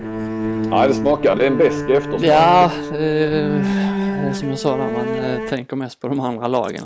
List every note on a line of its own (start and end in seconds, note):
0.00 1.09 A2
1.09 3.31 D3
3.32 4.41 G3
4.41 5.53 A3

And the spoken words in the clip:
ja, det smakar, det är en besk eftersmak. Ja, det är som jag sa där, man tänker mest på de andra lagen.